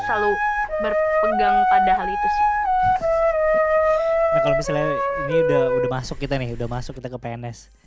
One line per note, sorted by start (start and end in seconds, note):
0.00 0.66 G#5
0.69 1.31 D#5
1.31 1.97 F#5
1.99 2.64 G#5
2.64 2.97 F#5
3.00 3.31 E5
3.31 3.97 D#5
3.97 4.63 E5
4.64 5.28 C#5
5.28 5.94 B4